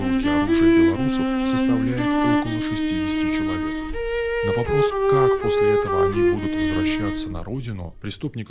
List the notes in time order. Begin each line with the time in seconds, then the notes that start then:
0.00 C4
0.23 D4
0.47 E4
0.94 C4
1.97 D4
2.45 D#4
3.93 A#4
4.66 G#4
4.90 G4
5.40 G#4
5.87 G4
6.14 F4
6.36 D#4